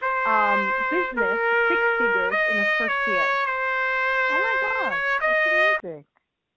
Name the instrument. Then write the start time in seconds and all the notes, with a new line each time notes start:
trumpet
0.01 C5
1.16 A#4
2.31 D#5
2.88 C#5
3.46 C5
4.90 C#5
5.21 D#5